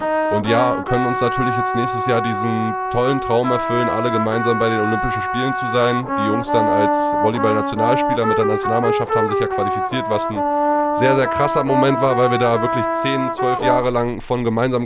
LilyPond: \new Staff \with { instrumentName = "trombone" } { \time 4/4 \tempo 4 = 139 dis'4 cis'4 fis'2~ | fis'1 | e'2 fis'2~ | fis'2 cis'4 d'4~ |
d'4 cis'4 d'4 a'8 g'8 | fis'8 gis'8 a'8 g'8 fis'4 e'4 | d'2 e'4 d'8 e'8 | fis'4 e'2 fis'8 d'8 | }